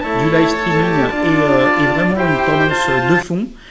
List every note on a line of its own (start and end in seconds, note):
0.00 1.10 A3
0.00 0.54 E4
0.00 1.09 C#5
0.00 2.12 A5
0.54 0.80 A4
0.82 1.09 G4
1.10 2.14 D4
1.10 2.15 F4
1.10 2.16 D5
2.14 2.67 E4
2.14 2.68 G4
2.14 3.23 C5
2.14 2.70 G5
2.69 3.22 F4
2.69 3.23 F4
2.69 3.23 A5